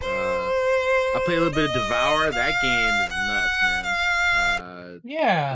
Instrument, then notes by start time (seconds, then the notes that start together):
violin
0.01 C5
1.52 D#5
2.31 F5
3.10 F#5
3.83 F5